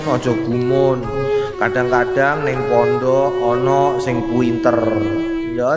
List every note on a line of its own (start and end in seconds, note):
0.00 0.24 D#4
0.25 0.51 E4
0.51 1.02 F#4
1.03 1.52 G#4
1.52 2.29 F#4
2.31 2.40 G#4
2.40 2.53 A4
2.54 3.04 G#4
3.04 4.06 F#4
4.09 5.62 E4